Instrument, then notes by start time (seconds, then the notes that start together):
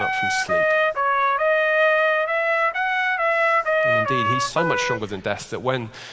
trumpet
0.00 F#5
0.48 D#5
0.95 C#5
1.38 D#5
2.26 E5
2.74 F#5
3.18 E5
3.65 D#5
4.05 C#5
4.55 B4